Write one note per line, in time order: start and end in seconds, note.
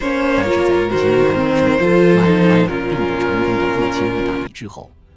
0.00 0.90 A#3
0.00 0.45 C#4
0.00 0.45 C5
0.00 0.90 C#5
0.45 0.89 F4
0.45 1.81 A#4
0.89 1.80 D#3
0.89 1.34 F#4
0.89 2.67 C5
1.34 1.79 C4
1.79 2.67 F3
1.79 2.22 F4
1.79 2.69 A4
2.22 2.67 D#4
2.67 4.46 A#2
2.67 4.47 C#4
2.67 4.47 F4
2.67 4.46 A#4